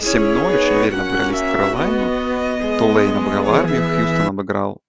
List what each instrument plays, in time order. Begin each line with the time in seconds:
0.00 cello C#4, viola E4, violin G#4 C#5
0.46 cello B3, viola D#4
0.88 cello A#3, viola C#4, violin F#4 F#5
1.32 violin E5
1.73 cello B3, viola B3, violin D#5
2.61 cello G#3, violin G#4
3.43 cello E3, violin C#5
3.67 violin E5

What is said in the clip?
7-0, очень уверенно обыграли Ист Каролайну. Тулейн обыграл армию, Хьюстон обыграл